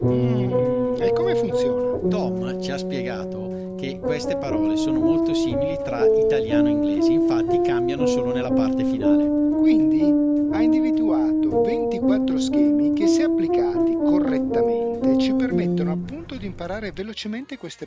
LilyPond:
\new Staff \with { instrumentName = "tuba" } { \time 4/4 \tempo 4 = 120 b,4 b4 ais4 b4 | fis1 | b8 cis'8 dis'4 e'4 cis'4 | a4 d'4 e'4 f'4 |
b4 c'4 d'4 dis'4 | d'4 dis'2 ais4 | c'4 d'4 e'4 f'8 e'8 | d'8 c'8 ais4 c'4 f4 | }